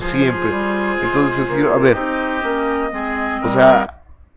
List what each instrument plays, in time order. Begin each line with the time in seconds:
0.00 bassoon F3, clarinet F4, oboe G#4, flute C5
0.50 bassoon G3
0.97 bassoon G#3
1.48 bassoon A#3
1.91 bassoon C4, clarinet D#4, oboe G4, flute D#5
2.41 bassoon A#3, clarinet C#4
2.90 bassoon G#3, clarinet C4, oboe G#4
3.41 bassoon G3, oboe A#4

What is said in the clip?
siempre. Entonces, a ver, o sea,